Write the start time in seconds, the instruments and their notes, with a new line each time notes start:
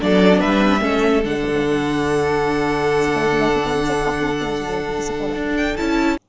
0.00 cello F#3, viola D4, violin A4 D5
0.40 cello G3, violin B4 E5
0.80 cello A3, viola C#4, violin A4
1.24 cello D3, viola D4, violin F#5
5.34 cello D4
5.56 violin G5
5.76 cello C#4, viola E4, violin A5